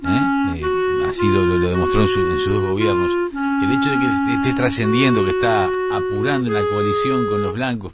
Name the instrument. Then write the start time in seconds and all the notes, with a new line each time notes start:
clarinet
0.00 C#4
0.60 F#4
1.15 F4
1.71 F#4
2.76 F4
3.30 C#4
4.80 F#4
6.46 G#4